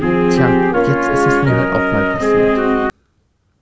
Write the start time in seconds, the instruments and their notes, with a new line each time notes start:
0.00 tuba F3, viola C4, trumpet G#4, flute G#4
0.36 trumpet G4
0.71 tuba A#3, viola C#4, trumpet F4, flute C#5
1.07 tuba G#3
1.45 tuba F#3, trumpet A#4, flute D#5
2.17 tuba G#3, viola C4, trumpet G#4
2.57 trumpet F#4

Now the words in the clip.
tja, jetzt ist es mir halt auch mal passiert.